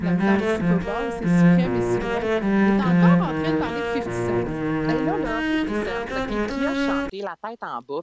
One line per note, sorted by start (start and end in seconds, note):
0.01 0.19 F3
0.19 0.39 G3
0.39 0.60 A3
0.60 0.81 F3
0.81 1.22 A#3
1.23 1.63 F3
1.63 2.01 A#2
2.01 2.21 A#3
2.21 2.41 A3
2.41 2.82 G3
2.84 3.23 F3
3.23 3.64 D#3
3.66 4.05 A#3
4.05 4.45 A#2
4.45 5.26 D#3
5.26 5.66 D#4
5.67 5.85 G#3
5.85 6.06 A#3
6.10 6.28 C4
6.28 6.48 G#3
6.48 7.09 C#4